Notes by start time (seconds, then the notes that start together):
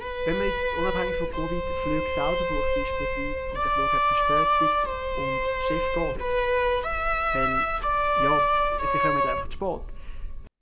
0.00 B4
1.32 C5
3.55 D5
4.85 C5
6.19 B4
6.83 E5
7.82 D5
8.78 C#5